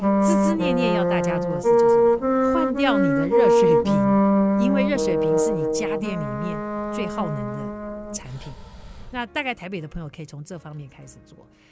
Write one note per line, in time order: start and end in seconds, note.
0.00 0.55 G3
0.58 1.62 F3
1.62 2.17 A#3
2.20 2.73 C4
2.73 3.27 C#4
3.30 3.83 A#3
3.83 4.92 G3
4.92 6.00 D#3
6.00 8.19 G#3